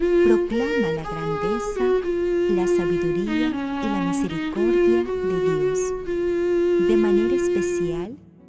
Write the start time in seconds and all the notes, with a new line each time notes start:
0.00 F4
0.51 A#4
1.03 G#4
1.76 F#4
2.03 F4
3.26 D#4
3.52 C#4
4.29 D#4
4.56 F4
5.05 F#4
6.05 F4